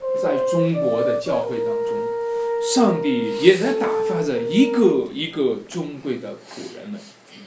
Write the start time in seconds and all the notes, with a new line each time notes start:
0.00 C5
0.73 D5
1.25 C#5
1.43 A#4
3.59 A4
4.33 A#4